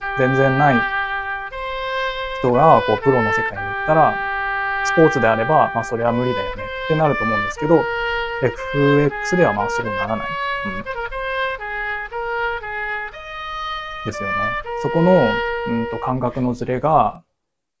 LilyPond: \new Staff \with { instrumentName = "oboe" } { \time 4/4 \tempo 4 = 119 g'2. c''4~ | c''4 b'4 a'4 g'4~ | g'1 | b'4 c''4 d''4 ais'4~ |
ais'4 c''4 gis'4 ais'8 c''8 | cis''4. c''16 ais'16 c''4 gis'4 | ais'4 gis'4 dis''2 | d''4 ais'2. | }